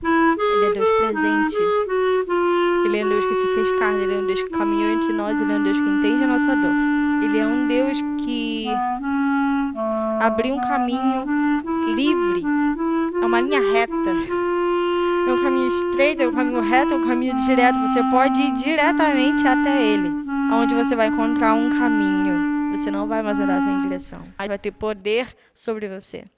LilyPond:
\new Staff \with { instrumentName = "clarinet" } { \time 4/4 \tempo 4 = 80 e'8 gis'8 a'8 dis'8 gis'8 fis'8 f'4 | fis'2 e'4 d'4~ | d'2.~ d'8 b8 | cis'4 a4 b8 c'8 d'8 e'8 |
f'8 d'8 e'8 f'8 g'8 e'8 f'4~ | f'4. e'16 d'16 e'4 c'4~ | c'4 d'2 cis'4 | d'2. cis'4 | }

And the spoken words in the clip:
Ele é Deus presente. Ele é um Deus que se fez carne, ele é um Deus que caminhou entre nós, ele é um Deus que entende a nossa dor. Ele é um Deus que abriu um caminho livre. É uma linha reta. É um caminho estreito, é um caminho reto, é um caminho direto. Você pode ir diretamente até ele, onde você vai encontrar um caminho. Você não vai mais andar sem direção. Mas vai ter poder sobre você.